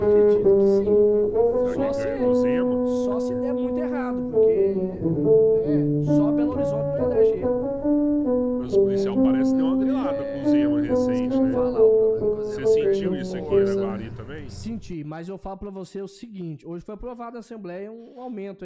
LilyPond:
\new Staff \with { instrumentName = "tuba" } { \time 4/4 \tempo 4 = 138 gis4 g4 gis4 ais8 b8 | cis'4 b2.~ | b2 a8 g8 fis8 e16 d16 | a4 d4 d'4 cis'4 |
b8 a8 b8 cis'8 d'4 b4 | g4 c'2 cis'4 | d'4 b4 c'8 b8 a4 | gis4 a8 g8 fis4 g4 | }